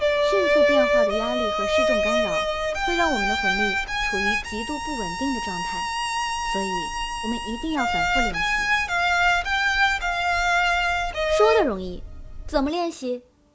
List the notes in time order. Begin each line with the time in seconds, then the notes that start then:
0.00 D5
1.09 D#5
2.74 G5
3.88 G#5
4.44 A#5
7.77 F5
8.33 G#5
8.88 F5
9.44 G5
10.01 F5
11.14 D#5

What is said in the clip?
迅速变化的压力和失重干扰会让我们的魂力处于极度不稳定的状态，所以我们一定要反复练习。说的容易，怎么练习？